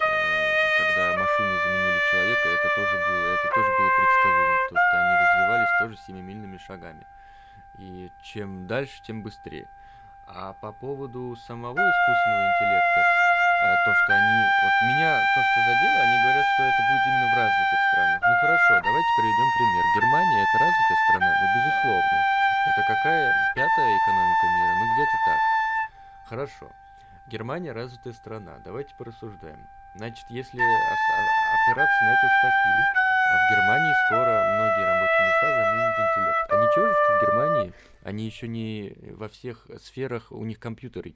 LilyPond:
\new Staff \with { instrumentName = "trumpet" } { \time 4/4 \tempo 4 = 51 dis''4 d''2 c''4 | f''4 g''2.~ | g''2 f''2 | g''2.~ g''8 f''8 |
ais''4 a''4 g''2 | a''2 g''2~ | g''2 a''4 g''4 | fis''4 e''2 d''4 | }